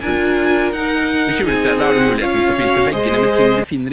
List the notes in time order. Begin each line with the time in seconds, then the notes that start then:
0.00 D4 F4 A#4 G#5
0.71 D#4 F#5
1.44 C4 G#4 G#5
1.78 F#5
2.20 C#4 F4 C#5 F5
2.58 F#4
2.91 G#3 G#4 C5 D#5